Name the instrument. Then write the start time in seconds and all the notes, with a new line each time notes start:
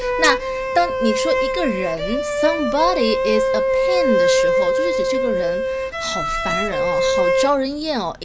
violin
0.00 B4
0.39 C5
1.97 D5
2.76 C5
5.92 E5
6.71 C5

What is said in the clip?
那 当你说一个人 somebody is a pain 的时候，就是指这个人 好烦人哦，好招人厌哦。